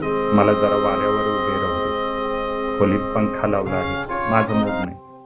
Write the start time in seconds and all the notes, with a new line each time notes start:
0.00 G#3 C4 G#4 D#5
3.65 C#3 C#4 F5
4.08 C#4 F4 C#5
4.47 C4 D#4 D#5
4.65 F5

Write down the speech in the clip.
मला जरा वाऱ्यावर उभे राहू दे. खोलीत पंखा लावला आहे. माझं मूड नाही.